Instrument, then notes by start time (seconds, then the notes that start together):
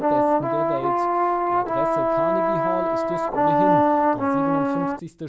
trombone
0.00 D4
0.41 E4
0.82 F4
1.66 E4
3.34 D4
4.16 C#4